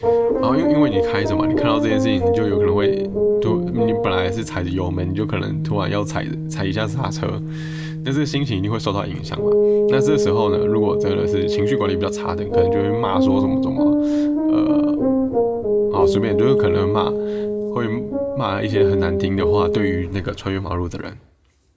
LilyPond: \new Staff \with { instrumentName = "tuba" } { \time 4/4 \tempo 4 = 96 ais8 c'8 d'8 ais8 dis'8 d'8 c'8 ais8 | gis8 g8 gis8 f8 ais4 dis4~ | dis1~ | dis2. gis4~ |
gis1 | ais4 c'4 d'4 dis'8 d'8 | c'8 ais8 gis8 g8 gis2~ | gis4 cis'4 g4 gis4 | }